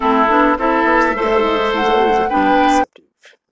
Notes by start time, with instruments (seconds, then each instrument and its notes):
0.00 bassoon A3, clarinet C4, oboe E4, flute A4
0.28 bassoon B3, clarinet D4
0.58 bassoon C4, clarinet E4, oboe A4, flute E5
0.83 bassoon B3
1.14 bassoon A3, clarinet A4, oboe C5
1.43 bassoon G#3
1.72 bassoon A3, flute F#5
2.29 bassoon B3, clarinet D4, oboe B4, flute G5